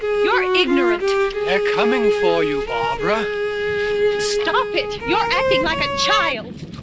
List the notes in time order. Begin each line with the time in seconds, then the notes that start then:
0.00 G#4
0.32 F#4
0.66 F4
0.99 G4
1.33 G#4
2.66 A#4
2.98 G#4
4.99 A#4
5.33 C5
5.70 C#5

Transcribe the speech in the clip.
You're ignorant. They're coming for you, Barbara. Stop it! You're acting like a child.